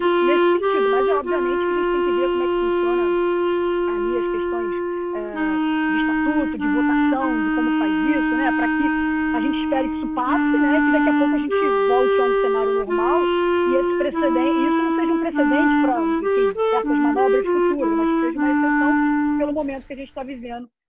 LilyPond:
\new Staff \with { instrumentName = "clarinet" } { \time 4/4 \tempo 4 = 98 f'4 g'4 f'2~ | f'1~ | f'8. dis'2 d'4 dis'16~ | dis'1~ |
dis'8. d'2 g'4~ g'16~ | g'4 f'2 e'4~ | e'4 d'4 e'8 g'8 a'8 d'8 | g'8 f'8 e'4 d'2 | }